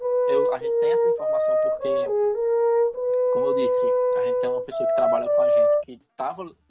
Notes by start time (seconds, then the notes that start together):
0.00 B4
0.61 A#4
1.18 D#5
1.79 C#5
2.06 G#4
2.34 A#4
2.94 B4
4.70 E5
5.25 D5